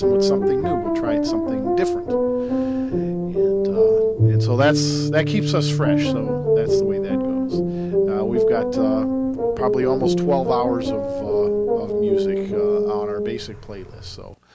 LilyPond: \new Staff \with { instrumentName = "tuba" } { \time 4/4 \tempo 4 = 144 g4 g'8 f'8 e'8 d'8 e'8 c'8 | f'4 b4 c'4 f4 | g4 a4 a,4 d4~ | d2 d'8 c'8 b8 a8 |
g4 c'4 f4 g4 | a8 b8 c'4. ais8 gis8 g8 | f4 ais8 c'8 cis'4 gis4 | ais8 gis8 g4 gis2 | }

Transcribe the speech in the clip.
them with something new. We'll try something different. and uh, and so that's that keeps us fresh. So that's the way that goes. Uh, we've got uh, probably almost 12 hours of uh, of music uh, on our basic playlist. So